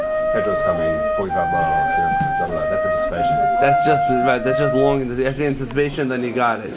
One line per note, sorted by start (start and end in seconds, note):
0.00 1.24 D#5
1.28 2.49 G5
2.49 3.10 D#5
3.15 4.36 F5
4.36 4.98 D#5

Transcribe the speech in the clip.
Pedro's coming, 45 miles. You know, not a lot. That's anticipation. That's just right. That's just long. The anticipation, then you got it.